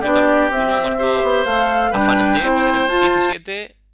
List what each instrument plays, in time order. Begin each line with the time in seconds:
0.00 bassoon B3, clarinet D4, oboe G4, flute D5
0.49 bassoon C4, clarinet C4, flute E5
0.98 clarinet G4, oboe C5
1.23 bassoon B3
1.44 bassoon A3, clarinet A4, flute F5
1.90 bassoon G3, clarinet D4, oboe B4, flute G5
2.41 bassoon C4, clarinet E4, oboe C5
2.87 bassoon F4, clarinet F4, flute A5